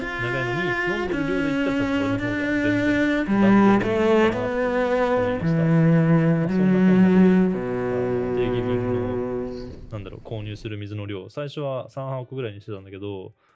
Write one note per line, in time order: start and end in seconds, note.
0.00 1.07 F4
1.12 2.19 C#4
2.19 3.26 D4
3.27 3.80 G3
3.82 4.32 A3
4.32 5.40 B3
5.41 6.47 E3
6.47 7.53 F#3
7.53 9.68 B2